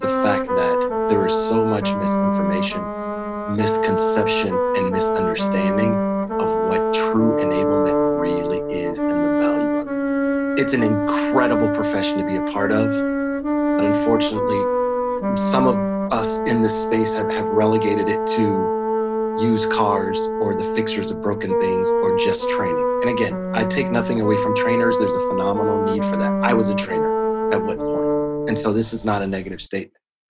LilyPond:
\new Staff \with { instrumentName = "bassoon" } { \time 4/4 \tempo 4 = 67 c'8 b8 a4 g4 gis4 | a4 b8 a8 g4 a4 | d2 d'4 cis'4 | d'2 cis'4 d'4 |
b4 g4 a2~ | a1 | ais4 b4 fis4 b4~ | b8 a8 g4 a4 d4 | }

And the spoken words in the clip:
the fact that there is so much misinformation, misconception, and misunderstanding of what true enablement really is and the value of it. It's an incredible profession to be a part of, but unfortunately, some of us in this space have, have relegated it to used cars or the fixers of broken things or just training. And again, I take nothing away from trainers. There's a phenomenal need for that. I was a trainer at one point. And so this is not a negative statement.